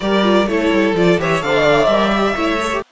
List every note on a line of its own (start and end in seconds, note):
0.00 0.46 G3
0.00 0.23 G4
0.00 0.49 A#4
0.00 0.47 D5
0.23 0.46 F4
0.46 0.70 A3
0.46 0.95 E4
0.46 1.21 A4
0.46 0.94 C#5
0.72 0.93 G3
0.93 1.17 F3
0.93 1.18 F4
0.93 1.20 D5
1.18 1.42 E3
1.18 1.41 G4
1.18 1.43 C#5
1.18 1.41 E5
1.41 1.86 D3
1.41 1.88 A4
1.41 2.34 D5
1.41 1.85 F5
1.85 2.34 G3
1.85 2.11 A#4
1.85 2.80 E5
2.11 2.35 G4
2.34 2.82 A3
2.34 2.59 E4
2.34 2.82 C#5
2.60 2.72 A4
2.72 2.82 G4